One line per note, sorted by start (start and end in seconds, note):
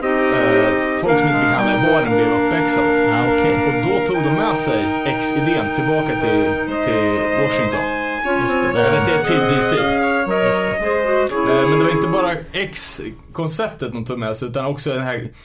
0.00 1.03 C4
0.00 1.04 D#4
0.00 1.04 G4
0.00 1.04 D#5
1.04 1.29 A#3
1.04 1.57 D4
1.04 6.66 A#4
1.04 1.58 F5
1.32 1.56 G#3
1.56 1.81 G3
1.56 2.06 D#4
1.56 2.06 G5
1.81 2.07 D#3
2.06 4.12 A#3
2.06 4.11 D4
2.06 4.11 F5
4.12 8.22 D#4
4.12 6.17 D#4
4.12 6.69 G5
6.17 6.66 D#3
6.66 8.20 G#3
6.66 8.20 C5
6.66 7.71 D#5
7.71 8.73 G#5
8.23 8.47 C#4
8.23 8.75 F4
8.23 9.23 C#5
8.47 8.73 C4
8.73 9.25 A#3
8.73 9.21 A#4
8.73 9.76 F#5
9.21 9.76 C4
9.21 10.23 G#4
9.21 10.00 D#5
9.76 10.25 C#4
9.76 10.27 F5
10.01 10.78 C#5
10.25 10.76 F#3
10.25 10.77 A#4
10.25 11.30 D#5
10.79 11.29 G#3
10.79 11.03 G#4
10.79 11.29 C5
11.03 11.29 F#4
11.29 12.31 C#3
11.29 12.34 E4
11.29 12.31 G#4
11.29 12.32 C#5